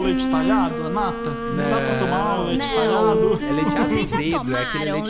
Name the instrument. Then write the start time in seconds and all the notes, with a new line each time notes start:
viola
0.00 C4
0.69 A#3
2.71 A3
3.40 D4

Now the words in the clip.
leite talhado, a nata? Não, dá pra Não. tomar o leite Não. talhado? É leite Vocês já azedo, é tomaram leite,